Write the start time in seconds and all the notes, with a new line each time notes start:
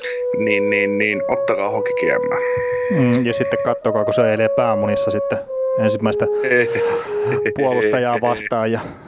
0.00 B4
1.09 C#5
1.62 B4
3.25 C#5
3.82 D#5
4.35 C#5
5.46 C5
5.99 G#4
6.56 A#4
7.04 G#4